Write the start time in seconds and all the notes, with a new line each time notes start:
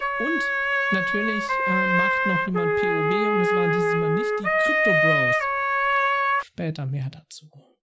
0.00 C#5
1.48 C5
2.54 G#4
4.43 D#5
5.40 C#5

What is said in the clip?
Und natürlich äh, macht noch jemand POW und es waren dieses Mal nicht die Crypto Bros. Später mehr dazu.